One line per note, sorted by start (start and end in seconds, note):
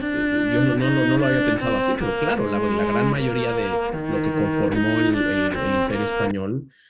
0.00 0.79 D4
0.80 1.19 D#4
1.19 1.59 D4
1.59 1.98 C4
1.99 2.36 A#3
2.36 3.15 G#3
3.16 3.93 A#3
3.93 4.72 D#3
4.75 5.13 D#4
5.13 5.52 D4
5.54 5.90 C4
5.90 6.30 A#3